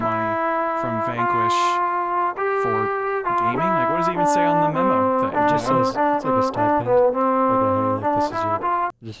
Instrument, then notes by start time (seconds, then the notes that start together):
trombone
0.00 E4
1.16 F4
2.37 G4
3.24 F4
3.56 E4
4.15 D4
4.73 C4
5.33 D4
5.64 C4
5.94 D4
6.22 C4
6.55 D4
6.84 B3
7.13 C4
8.01 D4
8.31 E4
8.61 F4